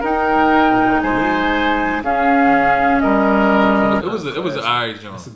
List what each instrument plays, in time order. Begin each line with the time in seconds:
0.00 clarinet D#4, bassoon D#4, oboe A#4, flute G5
1.01 bassoon G#3, oboe C5, flute G#5
2.02 bassoon C#4, clarinet C#4, oboe G#4, flute F5
3.00 bassoon G3, oboe A#4, flute D#5